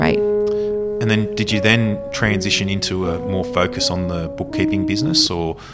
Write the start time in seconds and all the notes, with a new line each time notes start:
0.00 G#3
1.49 C#4
2.27 F#3
3.03 B3
3.76 C#4
4.50 D#4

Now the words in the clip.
great. And then did you then transition into a more focus on the bookkeeping business, or